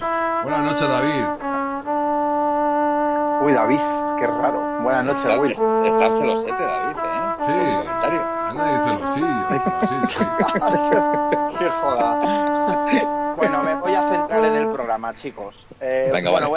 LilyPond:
\new Staff \with { instrumentName = "trombone" } { \time 4/4 \tempo 4 = 130 e'4 d'2 cis'4 | d'1~ | d'2. cis'4 | a2 fis'4 e'4 |
d'4 e'4. d'4 cis'8 | fis'2 e'4 d'4~ | d'4 e'4 d'2~ | d'4 cis'4 d'4 a4 | }